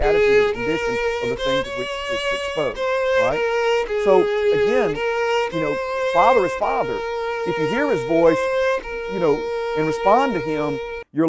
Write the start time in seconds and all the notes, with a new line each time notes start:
0.02 G#4
0.54 A#4
1.37 C5
1.63 C#5
2.75 C5
3.31 A#4
3.87 G#4
4.94 A#4
5.51 C5
6.62 A#4
8.25 C5
8.82 A#4